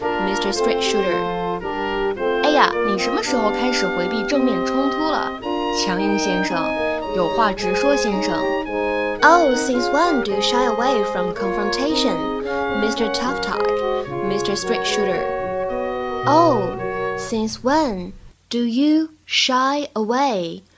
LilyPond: <<
  \new Staff \with { instrumentName = "oboe" } { \time 4/4 \tempo 4 = 111 ais'4 c''2 ais'4 | c''4 d''8 dis''8 f''2 | dis''2 ais''4 g''4 | gis''4 ais''4 gis''4 ais''4 |
gis''4 fis''4 f''4 dis''4~ | dis''4 cis''4 dis''4 f''4 | fis''8 f''8 dis''4 cis''2~ | cis''4 dis''2 cis''4 | }
  \new Staff \with { instrumentName = "horn" } { \time 4/4 f'4. g'8 a'4 g'4 | f'2 g'2~ | g'2 ais'2 | dis''4 cis''4 c''4 cis''4 |
c''4 ais'4 gis'8 ais'8 c''4~ | c''4 ais'4. gis'4. | cis''8 ais'8 c''4 gis'4 ais'8 b'8 | cis''4. b'16 ais'16 b'4 ais'4 | }
  \new Staff \with { instrumentName = "saxophone" } { \time 4/4 d'4 c'4 f'4 d'4 | c'4 ais8 c'8 d'2 | c'2 f'4 dis'4~ | dis'2 gis'4. g'8 |
dis'4 cis'8 dis'8 f'8 g'8 gis'4~ | gis'4 f'4 dis'4 cis'4~ | cis'4 gis'8 fis'8 f'4 fis'4~ | fis'1 | }
  \new Staff \with { instrumentName = "tuba" } { \time 4/4 ais4 a4 f4 g4 | a4 ais4 b2 | c'2 d'4 dis'8 d'8 | c'8 ais8 gis8 g8 gis4 dis'4 |
gis4 ais8 c'8 cis'4 gis4~ | gis4 ais4 c'4 cis'8 c'8 | ais8 fis8 gis4 cis4 fis8 gis8 | ais8 fis8 b4 b,4 fis4 | }
>>